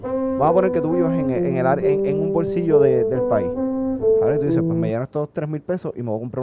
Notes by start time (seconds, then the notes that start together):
0.03 C4
0.45 B3
0.90 C4
1.34 F3
1.80 G3
2.69 A3
3.14 B3
3.55 C4
4.00 A3
4.46 E3